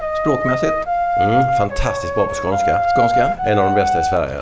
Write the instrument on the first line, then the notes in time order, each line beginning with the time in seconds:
flute
0.00 D#5
0.85 F5
1.69 C#5
2.51 F5
3.36 F#5